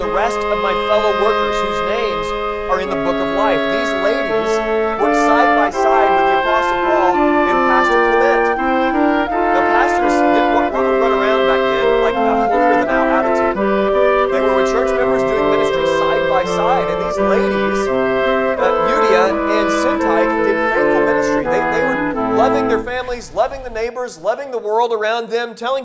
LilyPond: <<
  \new Staff \with { instrumentName = "flute" } { \time 4/4 \tempo 4 = 84 dis''1 | e''2. f''4 | g''4 a''2 g''4~ | g''4 f''2 e''4~ |
e''4 f''4 e''4 d''4 | e''2 c''4 d''4~ | d''4 e''4 c''4 d''4 | c''8 b'8 c''4 b'4 a'4 | }
  \new Staff \with { instrumentName = "oboe" } { \time 4/4 c''1 | cis''2. d''4 | c''2 d''2 | c''8 ais'8 a'4 b'4 c''4~ |
c''4. a'8 g'8 a'8 b'8 d''8 | c''8. b'16 c''2. | b'4 c''4 e'4 b'4 | a'2 gis'4 e'4 | }
  \new Staff \with { instrumentName = "clarinet" } { \time 4/4 gis'1~ | gis'2 a'2 | g'4 f'2. | e'4 f'2 g'4~ |
g'4 c'8 d'8 e'8 f'8 g'4~ | g'2. a'4 | g'2 a'4 e'4~ | e'4 f'8 d'8 b8 c'16 d'16 c'4 | }
  \new Staff \with { instrumentName = "bassoon" } { \time 4/4 gis1 | cis'2 a4 d'4 | e'4 f'8 e'8 d'8 c'8 ais4 | c'8 d'8 dis'4 d'4 c'4~ |
c'8 ais8 a8 b8 c'4 g8 b8 | c'4 c8 d8 e4 f4 | g4 c8 c'8 b8 a8 gis4 | a4 d4 e4 a,4 | }
>>